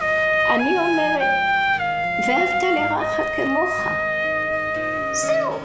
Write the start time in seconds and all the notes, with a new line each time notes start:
0.00 D#5
0.59 G#5
1.20 G5
1.79 F5
2.98 D#5